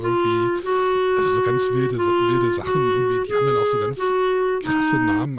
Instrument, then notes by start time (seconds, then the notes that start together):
clarinet
0.00 F4
0.62 F#4
1.95 F4
2.62 F#4
3.26 G#4
3.96 F#4
4.62 D#4